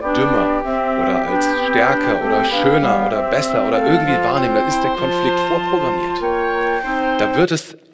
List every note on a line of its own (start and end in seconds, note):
0.00 0.63 B3
0.00 0.63 D4
0.00 3.71 G4
0.00 0.62 D5
0.63 1.25 C4
0.63 1.25 E5
1.25 2.17 B3
1.25 1.58 D4
1.25 2.51 G5
1.59 1.88 C4
1.88 2.19 D4
2.19 2.49 A3
2.19 2.51 C4
2.49 2.80 B3
2.49 2.80 D4
2.49 3.10 F5
2.80 3.11 G3
2.80 3.11 B3
3.10 4.04 C4
3.10 3.74 C4
3.10 3.71 E5
3.71 4.05 A3
3.71 4.33 A4
3.71 4.33 F5
4.04 4.35 F3
4.04 4.66 F4
4.35 4.97 C4
4.35 6.20 C5
4.35 4.96 G5
4.66 4.95 E4
4.95 6.19 F3
4.95 6.81 F4
5.01 6.21 A5
6.19 6.81 A#3
6.19 6.82 C#5
6.19 7.44 G5
6.81 7.44 C4
6.81 7.43 D#4
6.81 7.44 C5